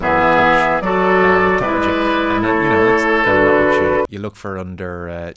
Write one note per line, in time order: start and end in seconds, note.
0.00 0.81 E3
0.00 0.82 B3
0.00 0.83 G#4
0.00 0.81 E5
0.81 1.62 F#3
0.81 1.64 F#4
0.81 1.61 A4
0.81 2.43 D5
1.61 2.43 G#3
1.61 3.26 E4
1.61 2.41 B4
2.41 3.24 A3
2.41 4.03 A4
2.41 3.24 C#5
3.24 4.05 D3
3.24 4.05 F#4
3.24 4.05 B4